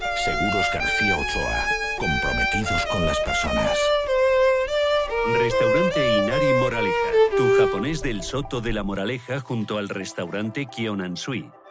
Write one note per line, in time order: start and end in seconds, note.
0.00 0.79 F5
0.79 1.18 G5
1.18 1.99 G#5
2.01 2.62 G5
2.65 2.85 F5
2.85 3.26 D#5
3.27 3.47 F5
3.47 3.66 D#5
3.66 4.06 D5
4.06 4.67 C5
4.67 5.08 D5
5.09 5.50 A#4
5.50 5.91 C5
5.91 6.29 D5
6.29 6.70 C5
6.71 7.12 A#4
7.12 7.30 A4
7.30 7.92 G4